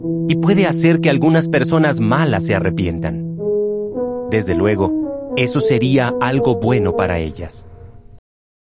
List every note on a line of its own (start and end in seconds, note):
0.00 3.37 E3
3.37 3.91 G#3
3.94 4.48 B3
4.48 4.75 E4
4.75 5.02 D#4
5.02 5.29 C#4
5.29 5.57 B3
5.58 5.82 A3
5.82 6.07 F#3
6.07 6.34 B3
6.36 6.63 A#3
6.64 6.91 G#3
6.91 7.18 A#3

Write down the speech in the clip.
y puede hacer que algunas personas malas se arrepientan. Desde luego, eso sería algo bueno para ellas.